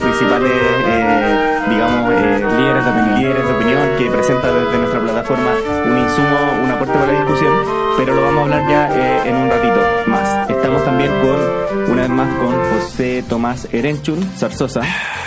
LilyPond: <<
  \new Staff \with { instrumentName = "flute" } { \time 4/4 \tempo 4 = 149 dis''2 f''4 g''4 | f''2 dis''4 fis''4 | e''2 dis''4 e''4~ | e''2 fis''2~ |
fis''4 g''8 a''8 ais''4 c'''4 | ais''4 a''4 g''4 f''4~ | f''4 g''4 e''4 f''8 e''8 | d''2 c''2 | }
  \new Staff \with { instrumentName = "oboe" } { \time 4/4 ais'4 c''4. ais'4. | b'4 ais'8 gis'8 fis'2 | cis''2 b'2~ | b'4 cis''4 d''2~ |
d''4 ais'8 c''8 d''4 dis''4 | d''4 c''4 ais'8 c''8 d''4~ | d''2 c''2~ | c''4 b'4 g'4 a'4 | }
  \new Staff \with { instrumentName = "clarinet" } { \time 4/4 g'2 f'8 d'8 dis'4~ | dis'4 d'4 dis'2 | gis'4 fis'2 gis'4~ | gis'4 a'2.~ |
a'4 g'2. | f'4 dis'8 f'8 g'8 a'8 ais'4~ | ais'2 g'4 f'8 g'8 | a'4 g'8 f'8 e'4 f'4 | }
  \new Staff \with { instrumentName = "bassoon" } { \time 4/4 dis'8 d'8 c'8 ais8 gis8 ais8 dis4 | gis4 ais4 dis4 dis'4 | cis'8 b8 ais4 b4 e4~ | e4 a4 d'2~ |
d'4 dis'8 d'8 c'8 ais8 a4 | ais4 c'8 d'8 dis'4 ais4~ | ais4 g4 c'8 ais8 a8 g8 | f4 g4 c4 f4 | }
>>